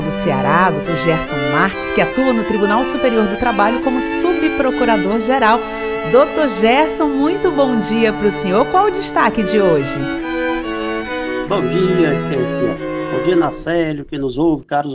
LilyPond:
<<
  \new Staff \with { instrumentName = "violin" } { \time 4/4 \tempo 4 = 141 d''2 e''4 f''4 | g''4 a''2 g''4~ | g''4 a''4 g''4 fis''4 | e''1~ |
e''4 fis''2.~ | fis''2 d''4 e''8 fis''8 | g''4 fis''2 e''4~ | e''4 cis''4 c''2 | }
  \new Staff \with { instrumentName = "violin" } { \time 4/4 b'2 c''4 d''4 | c''2 d''2 | c''8 ais'8 a'2.~ | a'1~ |
a'1~ | a'1 | b'4 cis''4 b'8 fis'8 gis'4~ | gis'2 fis'2 | }
  \new Staff \with { instrumentName = "viola" } { \time 4/4 g'2. a'4 | g'4 f'2. | e'2. d'4 | cis'1~ |
cis'4 d'2.~ | d'2 fis'4 e'4~ | e'2 dis'4 b4~ | b4 cis'4 dis'2 | }
  \new Staff \with { instrumentName = "cello" } { \time 4/4 g2 c'4 d'4 | e'4 f'8 e'8 d'8 c'8 ais4 | c'4 cis'2 d'4 | a1~ |
a4 d2.~ | d2 d'4 cis'4 | b4 a4 b4 e4~ | e2 dis2 | }
>>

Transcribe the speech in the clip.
do Ceará, Dr. Gerson Marques, que atua no Tribunal Superior do Trabalho como subprocurador-geral. Dr. Gerson, muito bom dia para o senhor. Qual o destaque de hoje? Bom dia, Késia. Bom dia, Nacélio, que nos ouve, caros